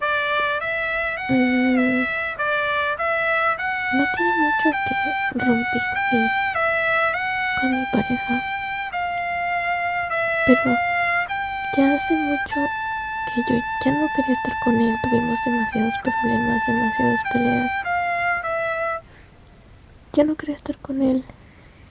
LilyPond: \new Staff \with { instrumentName = "trumpet" } { \time 4/4 \tempo 4 = 101 d''4 e''4 fis''4 e''4 | d''4 e''4 fis''4 a''4 | g''4 fis''4 g''4 e''4 | fis''4 g''2 f''4~ |
f''4 e''4 f''4 g''4~ | g''4 a''2.~ | a''2~ a''8 g''8 a''4~ | a''4 g''4 f''4 e''4 | }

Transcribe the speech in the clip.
Mm, no tiene mucho que rompí con mi con mi pareja. Pero ya hace mucho que yo ya no quería estar con él. Tuvimos demasiados problemas, demasiadas peleas. Ya no quería estar con él.